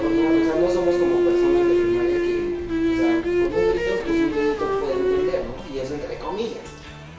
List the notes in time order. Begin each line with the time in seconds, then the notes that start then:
0.00 E4
0.53 F4
2.69 E4
3.24 F4
3.51 A4
3.77 A#4
4.06 E4
4.32 A4
4.58 G4
4.89 F#4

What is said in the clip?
porque o sea, no somos como personas de primaria que, o sea, con un grito, pues un niñito puede entender, ¿no? Y eso entre comillas.